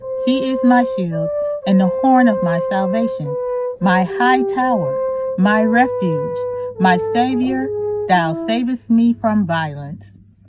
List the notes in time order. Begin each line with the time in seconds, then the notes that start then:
0.00 C5
1.10 D5
1.62 C5
3.23 B4
3.80 C5
4.06 G4
4.59 C5
5.40 B4
6.75 A4
7.29 G#4
7.45 F#4
7.57 G#4
8.11 E4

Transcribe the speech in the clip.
He is my shield and the horn of my salvation, my high tower, my refuge, my Savior, Thou savest me from violence.